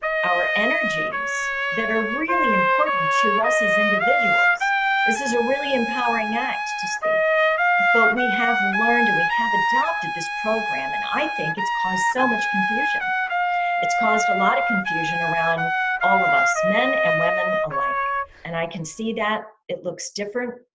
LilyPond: \new Staff \with { instrumentName = "trumpet" } { \time 4/4 \tempo 4 = 105 dis''2 cis''2 | c''4 cis''4 dis''4 f''4 | g''4 gis''2.~ | gis''16 dis''4 f''4 fis''4 gis''8.~ |
gis''16 ais''4 gis''2~ gis''8.~ | gis''16 ais''4 gis''4. fis''8 f''8.~ | f''2 gis''4~ gis''16 fis''8. | f''4 dis''2 cis''4 | }